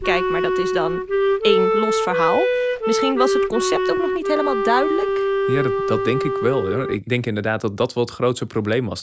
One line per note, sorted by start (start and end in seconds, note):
0.01 1.06 F#4
1.07 1.39 G4
1.39 2.09 A4
2.09 2.78 B4
2.80 3.14 A4
3.14 3.49 G4
3.49 4.19 F#4
4.21 6.99 G4